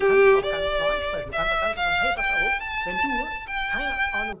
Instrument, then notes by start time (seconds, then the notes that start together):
violin
0.00 G4
0.42 D5
1.32 E5
1.76 F5
2.16 G5
2.60 A5
3.47 G5